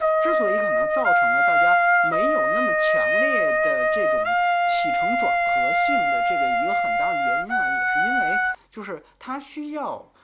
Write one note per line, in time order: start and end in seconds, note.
0.00 1.04 D#5
1.04 2.11 F5
2.11 4.24 D#5
4.24 7.46 F5
7.49 8.55 F#5